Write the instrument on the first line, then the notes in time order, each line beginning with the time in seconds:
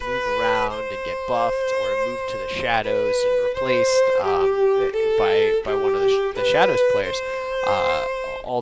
violin
0.00 B4
0.70 C5
2.83 B4
3.54 C5
4.23 G4
4.93 A4
5.66 G4
6.35 B4
7.03 C5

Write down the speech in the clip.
move around and get buffed or move to the shadows and replaced um, by by one of the, sh- the shadows players uh, all